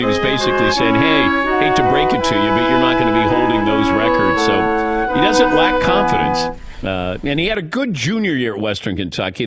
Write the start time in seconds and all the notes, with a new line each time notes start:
0.00 C4 G#4 D#5 G#5
0.21 G#3
0.37 F#4 C5
0.74 C#4 E4 C#5
1.43 D#4 F#4 F#5
1.84 B4
2.17 E4 G#5
3.26 D#4
3.65 C#4 C#5
3.98 B3
4.34 A3 F#5
5.07 B3 D#4 B4
5.80 E3 B3 G#5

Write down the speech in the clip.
he was basically saying, hey, hate to break it to you, but you're not going to be holding those records. So he doesn't lack confidence. Uh, and he had a good junior year at Western Kentucky.